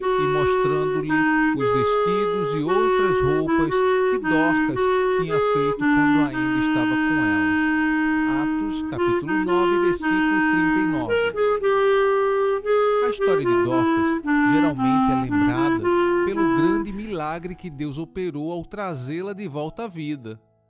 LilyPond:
\new Staff \with { instrumentName = "clarinet" } { \time 4/4 \tempo 4 = 114 fis'2 dis'4 gis'4~ | gis'4 fis'4. e'8 fis'4 | dis'4 fis'4 gis'4 d'4 | dis'1~ |
dis'4 f'8 dis'8 f'4 dis'4~ | dis'4 ais'8 gis'8 g'2 | gis'4 g'8 f'8 e'4 d'4 | c'4 d'8 e'8 f'4 e'4 | }